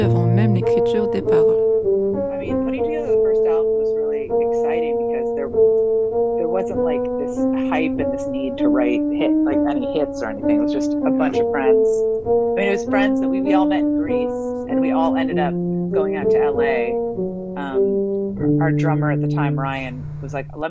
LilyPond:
\new Staff \with { instrumentName = "tuba" } { \time 4/4 \tempo 4 = 98 ais,4 ais4 a4 g8 cis'8 | c'8 ais8 a2 ais4~ | ais4 a4 ais4 b4 | c'4 cis'4 d'4 dis'8 d'8 |
cis'4 d'4 c'8 ais8 a4 | ais4 c'4 d'4 b4 | c'4 f4 g8 a8 ais4 | fis4 g4 d2 | }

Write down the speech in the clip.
avant même l'écriture des paroles. I mean, putting together the first album was really exciting because there wasn't like this hype and this need to write hit like any hits or anything. It was just a yeah. bunch of friends. I mean, it was friends that we we all met in Greece, and we all ended up going out to LA. Um, our, drummer at the time, Ryan, was like, "Let